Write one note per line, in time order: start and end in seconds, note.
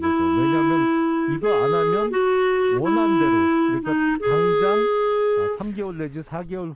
0.00 1.40 E4
1.40 2.10 G#4
2.10 2.80 F#4
2.82 3.82 E4
3.82 4.17 D#4
4.19 5.59 G#4